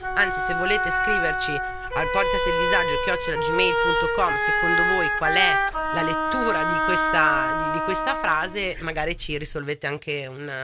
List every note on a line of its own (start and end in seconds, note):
0.00 1.90 F#4
1.90 3.33 B4
3.34 4.26 A#4
4.26 5.21 G#4
5.23 5.71 G4
5.73 8.58 D#4